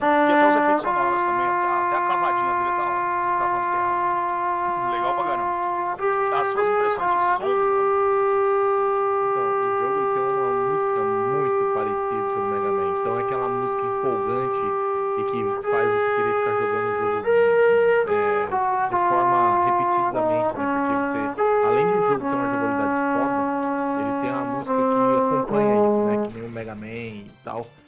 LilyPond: \new Staff \with { instrumentName = "trombone" } { \time 4/4 \tempo 4 = 73 d'4 f'2.~ | f'2.~ f'16 g'8. | gis'8 f'8 g'2.~ | g'1~ |
g'2. gis'4~ | gis'4 ais'4 gis'8 fis'8 f'4~ | f'8 dis'8 cis'4 gis'4 cis'4~ | cis'2 c'4 gis4 | }